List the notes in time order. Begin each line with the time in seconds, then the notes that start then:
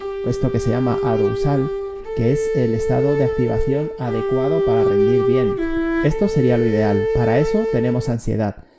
0.00 G4
2.04 A4
4.07 G4
5.57 E4
6.10 A4